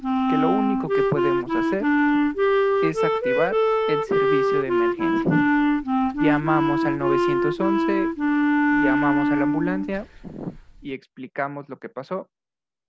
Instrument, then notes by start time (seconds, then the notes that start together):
clarinet
0.00 C4
0.87 G4
1.14 F4
1.46 E4
1.80 D4
2.34 G4
2.93 A4
3.21 B4
3.49 A4
4.08 G4
4.65 F4
4.95 E4
5.26 D4
5.83 C4
6.14 D4
6.42 E4
6.98 F4
7.56 E4
8.16 D4